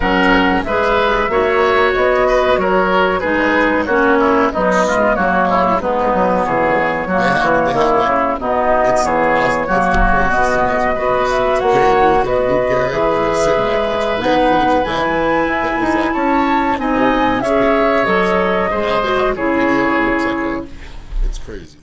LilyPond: <<
  \new Staff \with { instrumentName = "flute" } { \time 4/4 \tempo 4 = 93 fis''4 e''2 dis''4 | cis''4 b'4 cis''4 dis''4 | cis''4 b'4 cis''2~ | cis''4 dis''4 cis''2 |
dis''4. e''8 fis''4 dis''4 | e''2 fis''4 gis''4~ | gis''4 a''4 gis''4 e''4 | dis''2 cis''2 | }
  \new Staff \with { instrumentName = "oboe" } { \time 4/4 ais'4 b'4 cis''4. b'8 | ais'4 gis'4 fis'8 e'8 dis'8 f'8 | fis'8 e'8 dis'4 gis'4 fis'4 | e'4 dis'4 gis'4 fis'4~ |
fis'4 b'4 cis''4 b'4~ | b'1~ | b'4 cis''4 dis''4 cis''4~ | cis''4 c''4 gis'2 | }
  \new Staff \with { instrumentName = "clarinet" } { \time 4/4 cis'4 gis'4 fis'2~ | fis'4 dis'4 cis'4 fis8 gis8 | ais4 b2 ais4~ | ais4 b2 ais4 |
b4 fis'2. | gis'2 dis'4 e'4~ | e'2 dis'4 gis'4 | a'4 gis'8 fis'8 e'2 | }
  \new Staff \with { instrumentName = "bassoon" } { \time 4/4 fis4 gis4 ais4 b4 | fis4 gis4 ais4 b4 | fis4 gis8 fis8 e4 fis8 e8 | dis8 cis8 b,4 e4 fis4 |
b,4 b4 ais4 b4 | e4 gis4 b4 e4 | e'8 dis'8 cis'4 c'4 cis'4 | fis4 gis4 cis2 | }
>>